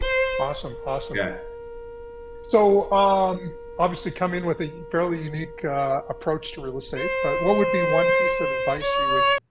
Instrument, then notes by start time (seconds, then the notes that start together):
violin
0.01 C5
0.60 A#4
6.95 C5
8.80 C#5